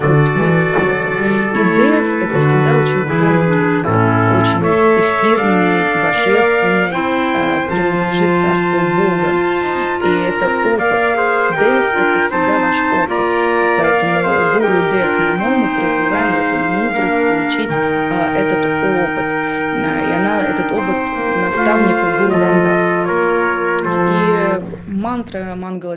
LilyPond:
<<
  \new Staff \with { instrumentName = "trumpet" } { \time 4/4 \tempo 4 = 78 d''2 cis''8 b'4.~ | b'4 a'4 e''4 f''4~ | f''4 g''4 a''2~ | a''4 ais''4 f''4 g''4 |
a''4 ais''4 f''4 g''4~ | g''4 f''2 g''4~ | g''1 | f''4 dis''4 cis''4 c''4 | }
  \new Staff \with { instrumentName = "trumpet" } { \time 4/4 a'1 | gis'4 e'4 cis''4 d''4~ | d''4 c''2.~ | c''4 ais'4 d''8 c''8 ais'4 |
c''4 d''4. c''8 ais'4 | c''2 ais'2~ | ais'2. c''4~ | c''4 a'4 ais'4 a'4 | }
  \new Staff \with { instrumentName = "clarinet" } { \time 4/4 fis'2 e'4 fis'4 | e'8 d'8 cis'4 a'2 | ais'4 e'4 f'2~ | f'2 ais'8 gis'8 g'8 f'8 |
dis'4 f'4 ais'8 gis'8 g'8 f'8 | dis'2 d'4 dis'4~ | dis'1 | f'1 | }
  \new Staff \with { instrumentName = "double bass" } { \time 4/4 d8 e8 fis8 g8 a4 d4 | e4 a,4 a4 d'4 | ais4 c'4 f2 | f'8 dis'8 d'8 c'8 ais4 dis'8 d'8 |
c'4 ais2 dis'8 d'8 | c'8 ais8 gis4 ais4 dis4~ | dis2 dis'8 d'8 c'8 ais8 | a4 f4 ais4 f4 | }
>>